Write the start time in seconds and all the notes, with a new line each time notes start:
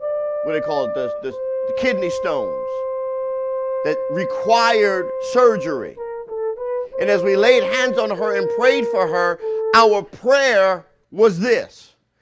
0.00 D5
1.29 C5
5.96 A#4
6.28 A4
6.57 B4
6.91 C5
8.15 A#4
9.39 A4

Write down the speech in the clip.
what do they call it? The, the, the kidney stones that required surgery. And as we laid hands on her and prayed for her, our prayer was this